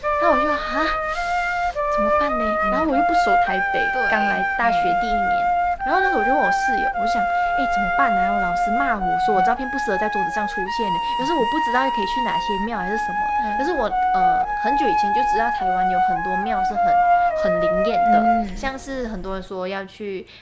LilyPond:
\new Staff \with { instrumentName = "flute" } { \time 4/4 \tempo 4 = 104 d''4 dis''4 f''4 d''4 | dis''4 f''4 g''2 | f''2 g''2 | f''2.~ f''8 fis''8~ |
fis''8 gis''2 ais''4.~ | ais''2 gis''2 | fis''4 gis''2 fis''4 | gis''8 fis''8 f''4 dis''4 f''4 | }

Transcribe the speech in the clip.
然后我就啊，怎么办呢？然后我又不熟台北，刚来大学第一年。然后那时候我就问我室友，我想，哎，怎么办呢？然后老师骂我说我照片不适合在桌子上出现呢。可是我不知道可以去哪些庙还是什么。可是我呃很久以前就知道台湾有很多庙是很很灵验的，像是很多人说要去